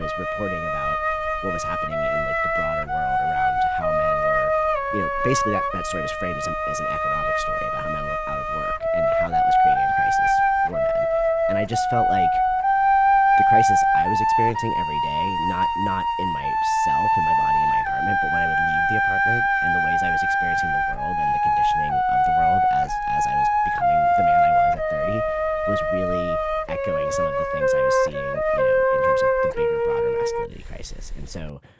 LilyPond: \new Staff \with { instrumentName = "flute" } { \time 4/4 \tempo 4 = 63 dis''2 e''4 fis''4 | dis''4 cis''4 dis''2~ | dis''4~ dis''16 e''8 fis''8 g''4 e''8.~ | e''16 fis''4 g''4. a''8 ais''8.~ |
ais''4~ ais''16 a''4. g''4~ g''16~ | g''2 gis''4 fis''4 | gis''4 f''4 dis''2 | cis''4 c''8 cis''16 dis''16 c''4 ais'4 | }